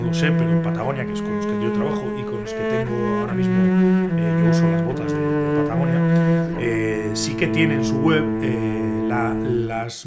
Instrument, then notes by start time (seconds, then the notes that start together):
cello
0.00 E3
0.81 G#3
2.45 A3
2.87 G#3
3.30 F#3
4.08 E3
4.92 D3
5.71 E3
6.59 A2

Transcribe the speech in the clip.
lo sé, pero Patagonia, que es con los que yo trabajo y con los que tengo ahora mismo, eh, yo uso las botas de, Patagonia, eh, sí que tiene en su web eh, las